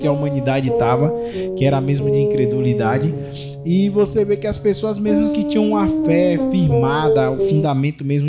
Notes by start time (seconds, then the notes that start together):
0.00 C#4
0.67 A#3
1.32 F#3
1.97 G#3
3.10 C#3
5.06 D4
5.71 D#4
6.02 D4
6.36 C4
6.69 A#3
7.01 A3
7.36 G3